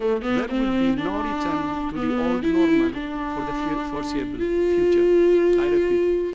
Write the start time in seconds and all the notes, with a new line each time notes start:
0.00 A3
0.22 B3
0.49 C4
0.97 D4
1.95 B3
2.43 E4
2.94 D4
4.39 F4